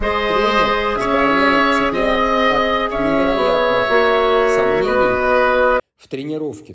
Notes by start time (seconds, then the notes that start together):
0.00 G#3 G#4 C5 D#5
0.96 C#4 C#5 E5
1.92 C4 D#5
2.90 C#4 C#5 E5
3.36 B3
3.88 A#3 F#4
4.84 B3 B4 D#5